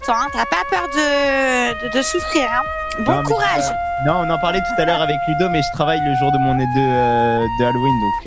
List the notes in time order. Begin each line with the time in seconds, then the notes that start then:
0.00 C#5
1.64 D#5
3.29 F5
5.76 F#5
6.56 G#5
7.38 A#5